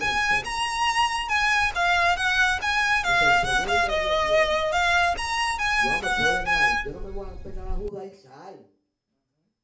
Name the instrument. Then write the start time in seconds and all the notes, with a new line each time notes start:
violin
0.00 G#5
0.44 A#5
1.28 G#5
1.75 F5
2.16 F#5
2.61 G#5
3.03 F5
3.44 F#5
3.68 F5
3.88 D#5
4.72 F5
5.17 A#5
5.58 G#5
6.02 F#5
6.45 G#5